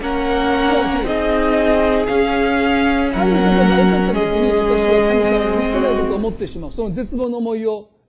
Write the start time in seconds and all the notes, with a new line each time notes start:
0.00 A#3 C#4 A#4 F#5
1.02 C4 D#4 G#4 D#5
2.06 C#4 F5
3.12 F#3 A#4 F#5
4.13 G#3 G#4 D#5
5.18 C4
5.72 F#4